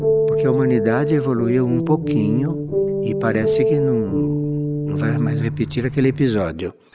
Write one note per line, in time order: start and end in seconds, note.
0.00 1.35 A3
1.36 1.68 F#3
1.68 2.00 E3
2.00 2.68 D3
2.71 3.38 G3
3.40 4.08 A3
4.08 5.43 D3